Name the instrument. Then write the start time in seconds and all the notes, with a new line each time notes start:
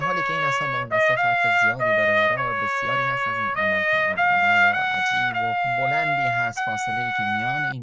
trumpet
0.00 C#5
0.90 D#5
1.16 F5
1.79 D#5
2.36 C#5
3.55 D#5
4.16 F5
4.73 F#5
5.34 F5
6.56 F#5